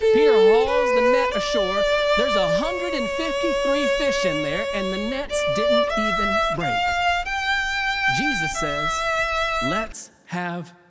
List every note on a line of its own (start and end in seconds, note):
0.01 0.66 A4
0.66 1.31 B4
1.31 2.62 D5
2.62 5.26 C#5
5.29 5.89 D5
5.89 6.55 E5
6.60 7.25 F5
7.25 8.54 G5
8.54 9.86 E5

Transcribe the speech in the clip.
Peter hauls the net ashore. There's 153 fish in there, and the nets didn't even break. Jesus says, Let's have